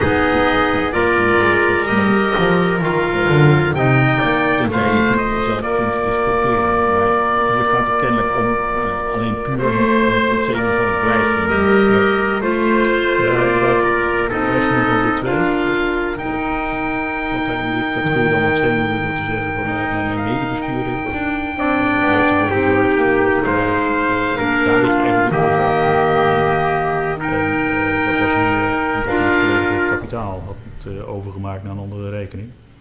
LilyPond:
<<
  \new Staff \with { instrumentName = "oboe" } { \time 4/4 \tempo 4 = 64 dis''4 d''4 dis''4 f''4 | g''4 f''8 dis''8 d''2~ | d''2~ d''16 c''4 d''8.~ | d''16 dis''4 c''4 d''4 dis''8.~ |
dis''16 f''4 g''2~ g''8.~ | g''4. f''8 g''2~ | g''4 f''2 dis''4~ | dis''4 g''2 f''4 | }
  \new Staff \with { instrumentName = "trumpet" } { \time 4/4 gis'4 ais'2. | dis''8 d''8 c''4 ais'2~ | ais'2~ ais'16 c''4 ais'8.~ | ais'4~ ais'16 c''4. ais'8 a'8.~ |
a'16 ais'2.~ ais'8.~ | ais'2. d''4 | g'4 c''4 ais'8 f'8 g'4~ | g'4 ais'2. | }
  \new Staff \with { instrumentName = "clarinet" } { \time 4/4 dis'4 f'4 g'4 f'4 | dis'4 f'2.~ | f'1~ | f'16 g'4 f'2 dis'8.~ |
dis'16 f'4 dis'2~ dis'8.~ | dis'2. d'4 | dis'2 d'4 ais4~ | ais4 dis'2 f'4 | }
  \new Staff \with { instrumentName = "double bass" } { \time 4/4 b4 ais8 gis8 g8 f8 dis8 d8 | c8 ais8 a4 ais2~ | ais2~ ais16 a4 ais8 a16~ | a16 g4 a4 ais4 c'8.~ |
c'16 d'4 dis'2 dis8.~ | dis4 dis'4. d'8 c'8 b8 | c'8 ais8 gis4 ais4 dis4~ | dis2 dis'4 d'4 | }
>>